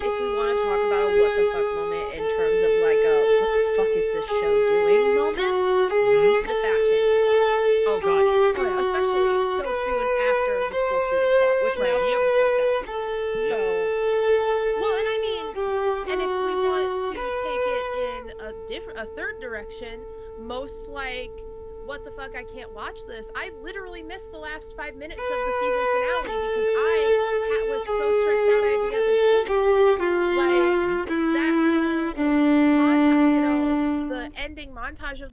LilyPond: \new Staff \with { instrumentName = "violin" } { \time 4/4 \tempo 4 = 56 gis'2 a'2 | gis'4 fis'8 gis'8 a'4. g'8 | fis'4 b'4 c''4 b'4 | a'2~ a'8 g'8 fis'4 |
b'4 a'2.~ | a'2.~ a'8 b'8~ | b'8 a'4. gis'4 a'8 g'8 | f'4 e'4 d'2 | }